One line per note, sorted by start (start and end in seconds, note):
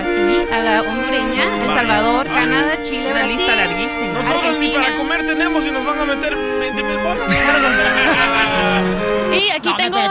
0.00 0.45 D4
0.00 0.45 F4
0.00 0.90 A#4
0.00 0.45 F5
0.45 1.80 D#4
0.45 0.90 D#4
0.45 1.35 G5
0.90 1.34 C4
0.90 1.79 C5
1.34 1.79 G#3
1.34 2.24 F5
1.79 2.24 A#3
1.79 2.24 D4
1.79 6.27 A#4
2.24 2.69 D#3
2.24 2.68 D#4
2.24 2.68 G5
2.68 4.92 A#3
2.68 4.93 D4
2.68 4.91 F5
4.91 5.82 D#4
4.91 6.72 D#4
4.91 6.25 G5
5.82 6.27 C#4
6.27 6.71 C4
6.27 6.72 G#4
6.27 7.17 G#5
6.71 7.16 G#3
6.71 8.53 G#4
6.71 7.17 C5
7.17 7.62 C#4
7.17 7.62 C#5
7.17 7.61 F5
7.61 8.06 C4
7.61 8.05 D#5
7.61 8.06 F#5
8.05 8.53 C#4
8.05 8.94 C#5
8.05 8.51 F5
8.53 8.97 F#3
8.53 8.97 A#4
8.53 9.39 D#5
8.97 9.39 G#3
8.97 9.20 G#4
8.97 9.39 C5
9.22 9.39 F#4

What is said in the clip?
a- sí, a la hondureña, El Vaya. Salvador, Ah. Canadá, Chile, Una Brasil. lista larguísima. Nosotros ni para comer tenemos y nos van a meter 20 mil bolas. Y aquí No, tengo...